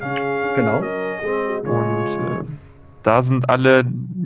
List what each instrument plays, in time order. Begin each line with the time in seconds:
0.00 tuba C#3, trombone C#4, horn G#4, trumpet F5
0.42 tuba C#4
0.78 tuba F#3, horn A#4, trumpet D#5
1.18 tuba G#3, trombone C4, horn G#4
1.44 horn F#4
1.62 tuba C#3, trombone G#3, horn F4, trumpet C#5